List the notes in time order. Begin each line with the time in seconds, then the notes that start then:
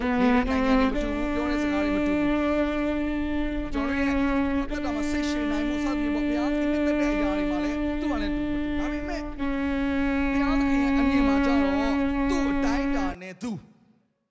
0.00 B3
0.46 C4
0.93 D4
3.72 C#4
4.69 D4
9.37 C#4